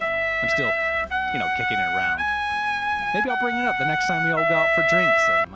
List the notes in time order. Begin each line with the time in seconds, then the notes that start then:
0.00 E5
1.10 F#5
2.17 G#5
3.28 F#5
4.36 E5